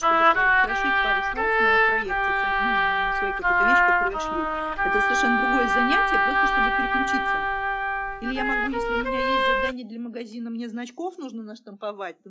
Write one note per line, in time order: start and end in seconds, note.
0.01 0.34 E4
0.34 0.67 F#4
0.67 1.35 G4
1.36 2.04 A4
2.08 3.41 G4
3.41 4.09 F4
4.12 4.76 D#4
4.76 8.34 G4
8.35 8.69 G#4
8.72 9.04 A#4
9.04 9.72 C5